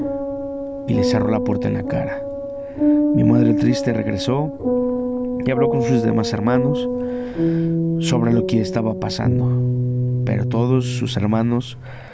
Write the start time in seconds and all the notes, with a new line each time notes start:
0.00 C#4
0.92 B3
1.84 C#4
2.77 D4
3.67 C#4
4.63 B3
5.54 A#3
6.44 B3
7.35 E3
8.29 F#3
9.23 B2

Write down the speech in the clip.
Y le cerró la puerta en la cara. Mi madre triste regresó y habló con sus demás hermanos sobre lo que estaba pasando. Pero todos sus hermanos